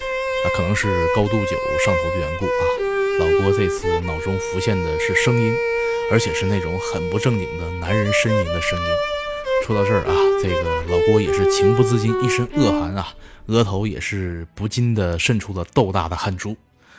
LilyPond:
\new Staff \with { instrumentName = "violin" } { \time 4/4 \tempo 4 = 149 c''2 b'4 c''4~ | c''2 b'4 g'4~ | g'4. a'8 ais'2~ | ais'1~ |
ais'2.~ ais'8 c''8 | d''8 c''8 d''2~ d''8 c''8 | b'4 g'4 c''8 b'8 a'4 | g'2 fis'4 d'4 | }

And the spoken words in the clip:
啊，可能是高度酒上头的缘故啊。老郭这次脑中浮现的是声音，而且是那种很不正经的男人呻吟的声音。说到这儿啊，这个老郭也是情不自禁一身恶寒啊，额头也是不禁的渗出了豆大的汗珠，